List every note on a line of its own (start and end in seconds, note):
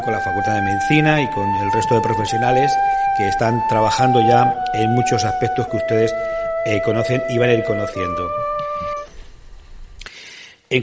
0.00 1.13 G5
1.15 2.27 A5
2.27 3.41 G5
3.43 3.97 A5
3.97 4.53 G5
4.53 5.67 F#5
5.67 7.93 E5
7.93 9.06 D5